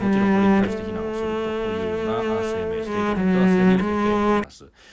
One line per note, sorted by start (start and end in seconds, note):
0.00 0.63 G3
0.65 2.86 A3
2.86 3.16 G#3
3.16 3.79 F#3
3.80 4.43 G#3